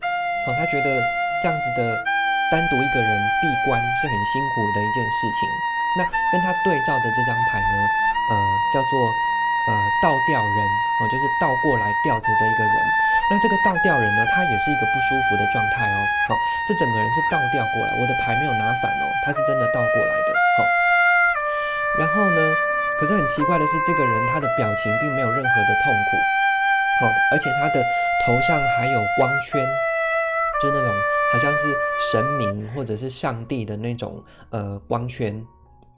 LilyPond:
\new Staff \with { instrumentName = "trumpet" } { \time 4/4 \tempo 4 = 59 f''2 g''2 | ais''2 a''2 | ais''1 | a''4 ais''8 gis''8 g''4. gis''8 |
ais''4 g''2 dis''4 | f''4 d''2 c''4 | e''4 g''2 f''4~ | f''4 e''4 d''2 | }